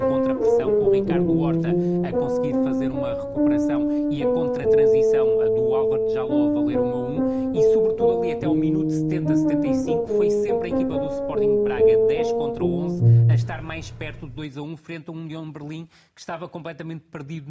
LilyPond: \new Staff \with { instrumentName = "tuba" } { \time 4/4 \tempo 4 = 143 c'4 ais8 gis8 g8 f8 e4 | f4 b4 c'4 cis'4 | d'2 b4 a4~ | a2. d'4 |
b4 c'4 a4 ais4 | dis2 dis'8 d'8 c'8 ais8 | gis4 ais8 c'8 cis'4 gis4 | a4 ais4 f4 ais,4 | }